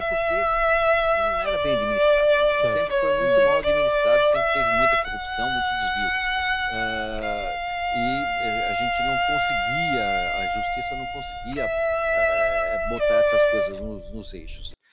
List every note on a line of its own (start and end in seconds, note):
0.00 1.45 E5
1.45 2.89 D5
2.89 3.62 C#5
3.63 4.34 D5
4.34 5.04 E5
5.04 7.21 F#5
7.21 11.55 F5
11.55 12.99 E5
12.99 13.71 D5